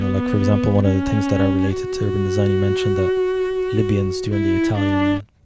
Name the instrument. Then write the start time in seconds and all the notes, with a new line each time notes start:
viola
0.00 B3
0.83 C#4
1.70 F#4
4.31 E4
4.75 D4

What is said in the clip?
know like for example one of the things that are related to urban design you mentioned that libyans during the italian